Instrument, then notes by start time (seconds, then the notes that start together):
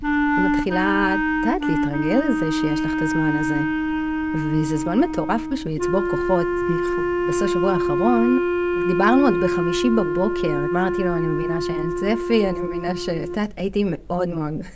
clarinet
0.02 D4
0.67 D#4
1.58 D4
1.89 D#4
5.77 F4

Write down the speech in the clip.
מתחילה, את יודעת, להתרגל לזה שיש לך את הזמן הזה. וזה זמן מטורף בשביל לצבור כוחות. נכון. בסוף השבוע האחרון, דיברנו עוד בחמישי בבוקר. אמרתי לו, אני מבינה שאין צפי, אני מבינה ש... את יודעת, הייתי מאוד מאוד